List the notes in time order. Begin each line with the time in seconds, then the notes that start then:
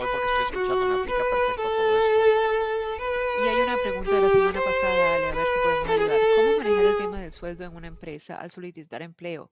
0.00 B4
0.54 F#4
1.07 B4
1.57 A4
2.98 B4
4.05 G4
4.54 C5
5.33 B4
5.87 A4
5.97 G#4
6.08 A4
6.63 G#4